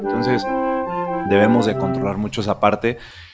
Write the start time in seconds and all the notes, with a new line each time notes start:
0.00 G3 D4 B4 G5
0.40 C4 E4 C5
0.85 F3 F4 A5
1.06 E4 G5
1.27 G3 D4 B4
1.57 F5
1.67 C3 C4 G4 E5